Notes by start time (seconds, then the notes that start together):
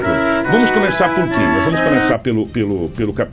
0.00 C#4 E4 A#4 E5
0.43 D#4 F#4 B4 F#5
0.84 E4 G#5
1.29 C#4 C#5 A5
1.71 C4 D#4 D#5 G#5
1.92 F#5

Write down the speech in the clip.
toda. Vamos começar por quem? Nós vamos começar pelo, pelo, pelo,